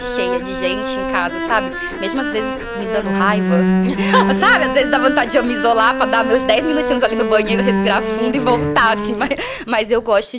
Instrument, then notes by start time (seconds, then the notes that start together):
cello
0.00 B3
0.40 C4
1.29 E4
1.51 C4
1.72 F4
1.96 E4
2.17 D4
2.35 C4
2.62 A#3
2.84 A3
3.04 G3
3.26 F#3
3.95 G3
4.39 C4
4.78 D4
5.26 E4
5.47 D4
5.69 C4
6.59 B3
7.01 A3
7.48 G3
7.91 A3
8.34 D3
8.80 G#3